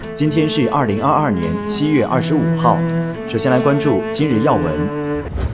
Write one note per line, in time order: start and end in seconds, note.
0.01 1.06 A3
1.06 2.10 G#3
2.10 3.14 E3
3.14 4.18 A3
4.18 5.23 D3